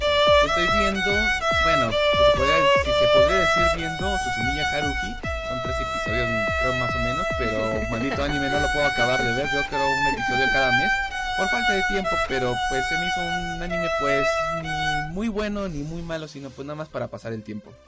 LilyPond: \new Staff \with { instrumentName = "violin" } { \time 4/4 \tempo 4 = 127 d''4 e''4 fis''4 e''4 | d''4 cis''4 d''4 e''4 | fis''2. e''4~ | e''1~ |
e''4. fis''2~ fis''8 | g''8 a''4 g''2 fis''8~ | fis''4. e''8 fis''2~ | fis''4 e''2 fis''4 | }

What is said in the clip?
yo estoy viendo, bueno, si se podría, si se podría decir viendo Susumiya Haruhi, son tres episodios creo más o menos, pero maldito anime no lo puedo acabar de ver, veo creo un episodio cada mes, por falta de tiempo, pero pues se me hizo un anime pues ni muy bueno ni muy malo, sino pues nada más para pasar el tiempo.